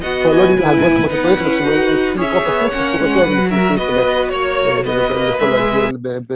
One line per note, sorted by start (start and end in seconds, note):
0.00 0.57 B3
0.00 0.56 F#4
0.00 0.54 D#5
0.00 0.28 F#5
0.31 1.09 G#5
0.57 1.09 E4
0.57 1.10 E4
0.57 2.16 B4
1.09 1.37 B3
1.09 1.36 D#4
1.09 2.16 F#5
1.37 1.63 C#4
1.37 1.62 E4
1.62 2.16 D#4
1.62 2.15 F#4
2.16 2.43 C#4
2.16 2.70 G#4
2.16 3.21 C#5
2.16 2.69 E5
2.44 2.71 B3
2.69 2.99 A#3
2.69 3.24 C#4
2.69 3.49 F#5
2.99 3.25 G#3
3.21 3.78 F#3
3.21 5.38 F#4
3.21 3.48 B4
3.50 3.77 A#4
3.50 3.76 E5
3.76 4.31 B3
3.76 4.32 B4
3.76 4.29 D#5
4.29 4.84 A#3
4.29 4.82 C#5
4.29 4.83 C#5
4.83 5.11 B3
4.83 5.91 B4
4.83 5.39 D#5
5.11 5.38 A#3
5.39 5.91 G#3
5.39 5.91 G#4
5.39 5.91 E5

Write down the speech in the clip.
כלומר, לא יודעים להגות כמו שצריך, וכשהם צריכים לקרוא פסוק כצורתו, אז הם מתחילים להסתבך. אה, וזה אני יכול להגיד